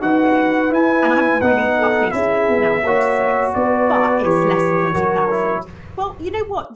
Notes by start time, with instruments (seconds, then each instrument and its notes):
0.00 tuba D#4, trombone F#4, horn B4, trumpet F#5
0.70 trombone E4, tuba E4, trumpet G#5
1.41 tuba B3, trombone D#4, trumpet F#5
1.77 horn A4
2.10 tuba C#4, trombone E4, horn G#4, trumpet E5
2.48 tuba B3
2.82 tuba A#3, trombone F#4, horn C#5
3.53 tuba B3, horn B4, trumpet D5
4.23 tuba E3, trombone G4, trumpet C#5
4.92 tuba F#3, trombone F#4, horn A#4
5.30 trombone E4